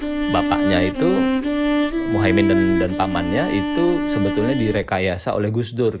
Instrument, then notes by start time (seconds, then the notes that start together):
viola
0.00 D4
0.94 C4
1.43 D4
1.91 E4
2.89 D4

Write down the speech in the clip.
bapaknya itu Muhaimin dan dan pamannya itu sebetulnya direkayasa oleh Gus Dur.